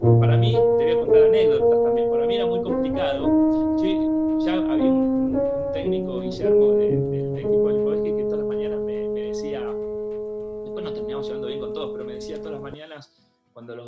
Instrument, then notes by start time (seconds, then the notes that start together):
tuba
0.01 A#2
0.52 A#3
1.08 A3
1.59 A#3
2.68 C4
2.93 C#4
3.22 D#4
4.78 C4
5.33 C#4
5.83 F#3
6.42 G#3
6.89 C#3
7.42 G#3